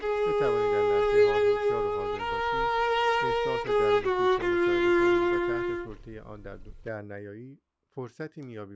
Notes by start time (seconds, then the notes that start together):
0.00 G#4
2.19 A#4
3.67 G#4
4.03 F#4
4.40 F4